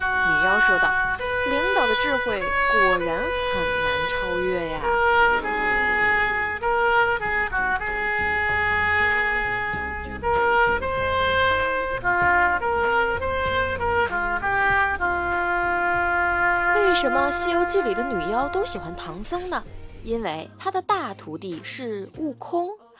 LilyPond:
\new Staff \with { instrumentName = "oboe" } { \time 4/4 \tempo 4 = 100 fis'2 b'2 | cis''4 b'2. | ais'4 gis'2 ais'4 | gis'8 fis'8 gis'2.~ |
gis'4 ais'4 c''2 | f'4 ais'4 c''4 ais'8 f'8 | g'4 f'2.~ | f'1 | }